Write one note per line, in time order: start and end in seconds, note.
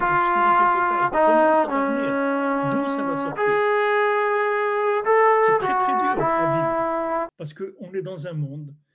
0.00 1.12 F4
1.13 1.67 D#4
1.67 3.36 C#4
3.36 5.04 G#4
5.04 5.60 A4
5.61 6.17 F#4
6.19 7.29 E4